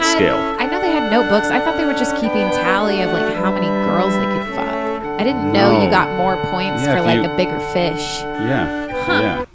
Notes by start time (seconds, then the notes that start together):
0.00 C#4 E4 A4 E5
0.55 D4 F#5
1.68 C#4
2.22 B3 B4 G5
2.79 A3 F#4 F#5
3.33 G3 B4 E5
4.45 A3 C#4 A4
5.02 D3 D4 F#5
8.35 D4
8.87 B3 B4 G5